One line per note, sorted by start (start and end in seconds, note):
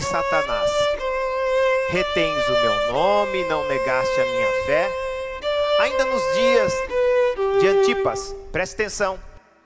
0.00 0.47 C#5
0.47 0.96 D5
0.99 1.95 C5
1.95 2.93 D5
2.95 5.41 C5
5.42 5.89 D5
5.89 6.87 C5
6.89 7.35 B4
7.35 8.34 G4